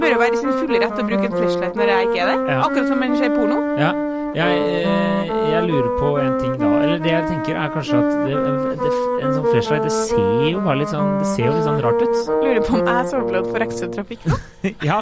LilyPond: \new Staff \with { instrumentName = "bassoon" } { \time 4/4 \tempo 4 = 137 ais4 c'8 ais8 gis8 g8 f4 | ais4 c'4 cis'4 d'4~ | d'2 d4 g4 | a4 b4 c'4 d'4 |
dis'2 d'4 c'4 | b4 c'8 ais8 a4 ais4 | gis4 g4 a4 ais4 | dis4 f4 ais,2 | }